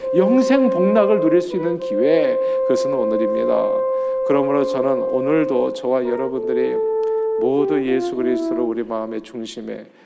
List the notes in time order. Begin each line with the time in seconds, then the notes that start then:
0.00 C5
1.49 B4
1.79 C5
6.03 A#4
6.34 A4
7.55 G4
7.86 F4
8.14 E4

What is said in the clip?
영생 복락을 누릴 수 있는 기회 그것은 오늘입니다. 그러므로 저는 오늘도 저와 여러분들이 모두 예수 그리스도를 우리 마음의 중심에